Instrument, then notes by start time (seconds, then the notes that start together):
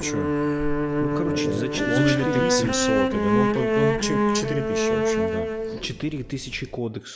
cello
0.00 D3
1.77 D4
2.19 B3
2.67 C4
3.11 G#3
3.55 A3
4.00 G#3
4.43 A3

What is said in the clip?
чё? Ну, короче, за, он за 4 или 3 700, или, ну, он 4 тысячи, в общем, да. 4 тысячи кодекс